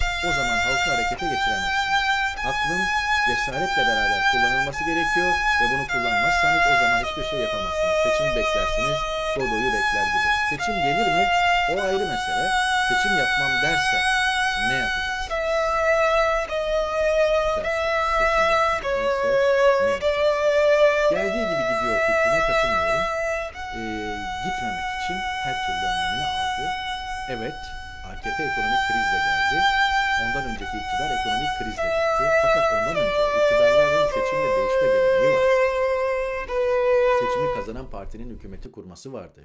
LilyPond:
\new Staff \with { instrumentName = "violin" } { \time 4/4 \tempo 4 = 51 f''4 g''4 gis''4 g''4 | gis''4 f''4 dis''2 | gis''4 f''4 fis''2~ | fis''4 e''4 dis''4 e''4 |
cis''4 d''4 e''2 | fis''1 | g''2 fis''4 e''4 | d''4 c''2 b'4 | }